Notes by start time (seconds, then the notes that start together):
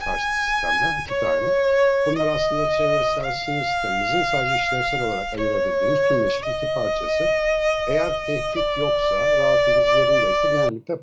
0.00 G#5
1.08 C#5
2.15 D#5
3.22 F5
5.37 C#5
6.42 D#5
8.55 D5